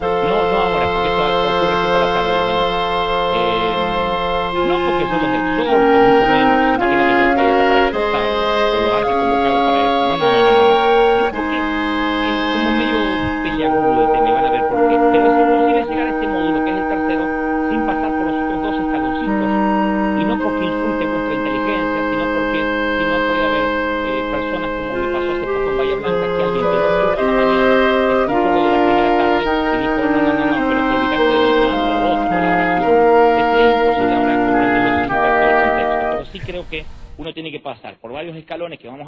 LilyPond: <<
  \new Staff \with { instrumentName = "flute" } { \time 4/4 \tempo 4 = 53 f''1 | gis''4 g''4 f''4 dis''4 | f''4 g''4 gis''2 | g''4 f''4 g''2~ |
g''4 ais''4 gis''2~ | gis''2. c''8 d''8 | dis''4 f''4 g''2 | f''2. dis''4 | }
  \new Staff \with { instrumentName = "oboe" } { \time 4/4 c''1~ | c''4 ais'4 gis'8 ais'8 c''4 | cis''2 c''2 | ais'1~ |
ais'2 c''2~ | c''2.~ c''8 b'8 | c''4 ais'2 c''4~ | c''8 gis'8 ais'4. gis'8 g'4 | }
  \new Staff \with { instrumentName = "clarinet" } { \time 4/4 a'1 | f'8 dis'8 cis'8 dis'8 f'8 fis'8 gis'4~ | gis'4 ais'4 dis'2~ | dis'4 d'4 dis'2~ |
dis'1~ | dis'2 f'8 g'8 gis'4 | g'4 f'4 dis'2~ | dis'2 d'4 ais4 | }
  \new Staff \with { instrumentName = "bassoon" } { \time 4/4 f1~ | f4 ais8 c'8 cis'4 gis4 | cis'4 ais4 gis2 | dis4 ais4 dis'2~ |
dis'4 g4 gis2~ | gis2. f4 | c'4 d'4 dis'8 d'8 c'8 ais8 | gis8 f8 ais4 ais,4 dis4 | }
>>